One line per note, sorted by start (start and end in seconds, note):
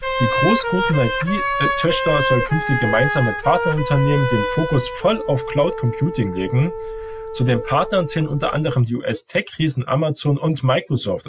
0.02 0.63 C5
0.63 0.92 A#4
0.92 1.24 C5
1.26 1.87 C#5
1.87 2.49 C5
2.49 3.43 G#4
3.43 3.74 A#4
3.76 5.00 B4
5.00 8.73 A4